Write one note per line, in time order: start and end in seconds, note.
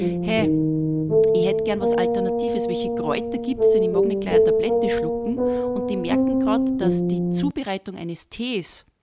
0.00 0.36 F3
0.37 1.09 D#3
1.09 1.79 A3
1.79 3.58 A#3
3.58 3.92 A3
3.92 4.28 G3
4.29 4.65 A3
4.65 5.36 A#3
5.37 6.08 B3
6.08 6.80 C4
6.80 7.51 F3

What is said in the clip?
hey, ich hätte gern was Alternatives. Welche Kräuter gibt es denn? Ich mag nicht gleich eine Tablette schlucken. Und die merken gerade, dass die Zubereitung eines Tees,